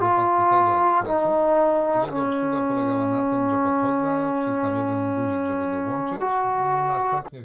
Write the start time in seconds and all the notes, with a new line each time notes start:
0.00 F4
1.04 D#4
2.08 C#4
6.20 F#4